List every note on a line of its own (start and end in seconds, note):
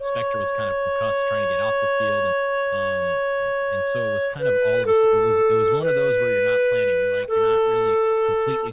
0.00 4.35 C#5
4.39 4.85 B4
4.85 5.82 A4
5.82 7.27 B4
7.28 8.71 A4